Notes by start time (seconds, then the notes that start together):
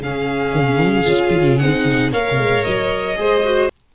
0.00 C#3 C#4 G#4 F5
1.05 C#4 F4
1.57 C4 D#4 F#5
2.11 A#3 A#4 C#5 F5
2.37 G#3
2.63 F#3 D#5
3.15 G#3 G#4 C5
3.44 F#4